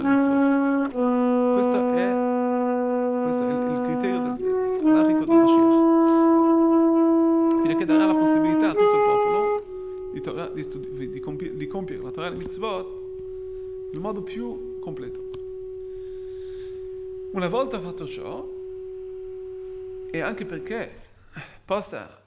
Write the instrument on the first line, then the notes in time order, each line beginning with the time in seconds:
saxophone
0.00 C#4
0.91 B3
4.37 F#4
4.80 D#4
5.24 E4
7.85 D#4
8.73 G#4
9.60 F#4